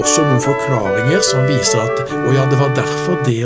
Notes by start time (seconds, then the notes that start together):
0.00 D4 F#4 A4 D5
0.41 C#4 E4 E5
0.84 B3 B4 D5 F#5
1.05 A3
1.25 G3 E5
1.65 A3 A4 C#5
1.87 G4
2.08 D3 F#4 A4 D5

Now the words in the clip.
også noen forklaringer som viser at å ja, det var derfor det